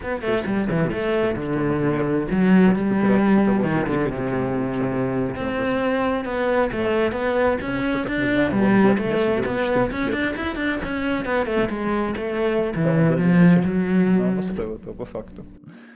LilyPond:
\new Staff \with { instrumentName = "cello" } { \time 4/4 \tempo 4 = 132 b8 a8 g8 e8 a4 d4~ | d4 fis4 g2 | dis8 d8 c2~ c8. c'16~ | c'4.~ c'16 b4 a4 b16~ |
b8. cis'4 d'4 g4 a16~ | a8. b4 cis'8 d'8 e'8 d'8 cis'16~ | cis'8. b8 a8 gis4 a4~ a16 | e4 f4 fis2 | }